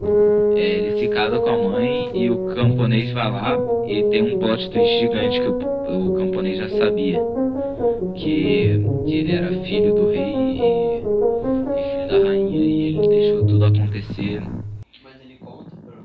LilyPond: \new Staff \with { instrumentName = "tuba" } { \time 4/4 \tempo 4 = 139 gis2. ais4 | b4 fis4 b,2 | b8 ais8 gis4 fis4 ais4 | b4 cis'4 fis4. gis8~ |
gis8 ais8 c'8 cis'8 ais8 fis8 dis8 gis8 | gis,8 cis8 dis8 f8 fis8 gis4 cis'8 | c'8 ais4 gis8 ais8 c'8 cis'4 | g4 dis4 gis4 gis,4 | }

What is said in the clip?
é, ele se casa com a mãe e o camponês vai lá e tem um plot twist gigante que o, o camponês já sabia. Que, que ele era filho do rei e, e filho da rainha e ele deixou tudo acontecer. Mas ele conta.